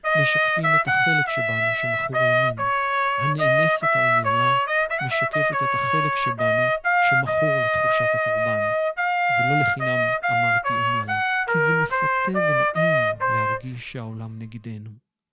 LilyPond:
\new Staff \with { instrumentName = "trumpet" } { \time 4/4 \tempo 4 = 141 dis''4. e''8 fis''4 e''4~ | e''4 dis''4 cis''2 | dis''4 e''4 cis''4 dis''8 e''16 fis''16 | e''8 dis''8 cis''2 dis''4 |
f''4 dis''2.~ | dis''4 f''2 dis''4 | f''4 cis''4 fis''4 ais'4 | c''4 d''4 dis''4 c''4 | }